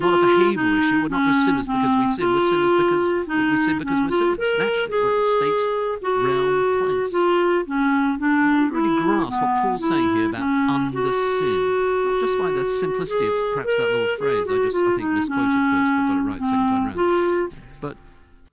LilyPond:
\new Staff \with { instrumentName = "clarinet" } { \time 4/4 \tempo 4 = 110 f'4 dis'4 cis'4 c'4 | f'2 dis'4 cis'8 f'8 | ais'4 gis'2 fis'4~ | fis'4 f'4 cis'4 d'4 |
e'4 b4 e'4 cis'4 | fis'1 | gis'4 ais'4 gis'8 fis'8 f'8 dis'8 | cis'2 c'4 f'4 | }